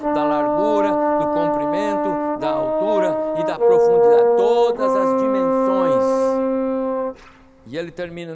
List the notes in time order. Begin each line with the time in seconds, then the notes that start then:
0.00 D4
2.38 D#4
3.56 A#3
4.75 C4